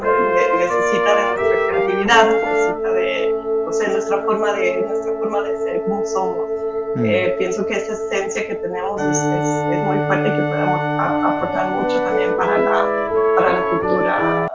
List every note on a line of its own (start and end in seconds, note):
0.00 0.69 A3
0.00 1.36 F4
0.00 0.69 C5
0.69 1.37 A#3
0.69 2.08 A#4
0.69 1.37 D5
1.36 1.71 A3
1.36 2.05 G4
1.36 1.71 E5
1.71 2.06 G3
1.71 1.87 F5
1.87 2.05 G5
2.07 8.98 A3
2.07 2.42 C#4
2.07 11.72 A4
2.07 2.73 F5
2.43 2.78 D4
2.73 8.96 C#4
2.73 8.94 E5
8.96 11.04 D3
8.96 12.41 D4
8.96 12.41 F#5
11.04 11.39 D4
11.40 11.75 C#4
11.72 12.09 B3
11.72 13.08 B4
12.09 12.41 A3
12.41 13.09 G#3
12.41 13.82 E4
12.41 12.75 E5
12.76 13.11 D5
13.08 13.45 A3
13.08 14.11 A4
13.15 13.81 C#5
13.46 13.81 C#4
13.81 14.15 F#3
13.81 14.17 D4
13.81 14.48 D5
14.15 14.48 E3
14.15 14.48 E4
14.15 14.48 G#4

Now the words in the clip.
de, necesita de nuestra creatividad, necesita de, no sé, nuestra forma de, nuestra forma de ser, como somos. Mm. Eh, pienso que esa esencia que tenemos es, es, es muy fuerte y que puede aportar mucho también para la, para la cultura